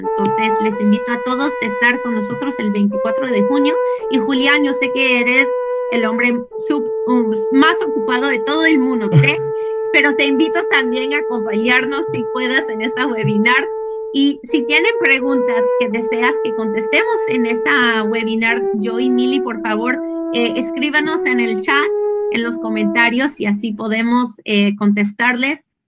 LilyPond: \new Staff \with { instrumentName = "horn" } { \time 4/4 \tempo 4 = 83 a'4 b'2. | c''8 b'4 a'8 b'2~ | b'4 a'2.~ | a'1~ |
a'1 | ais'4 b'4 a'2~ | a'4. g'8 fis'4 e'4~ | e'4 fis'4 gis'4 e'4 | }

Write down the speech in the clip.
Entonces, les invito a todos a estar con nosotros el 24 de junio. Y Julián, yo sé que eres el hombre um, más ocupado de todo el mundo, pero te invito también a acompañarnos si puedas en esta webinar y si tienen preguntas que deseas que contestemos en esa webinar, yo y Mili, por favor, eh, escríbanos en el chat, en los comentarios y así podemos eh, contestarles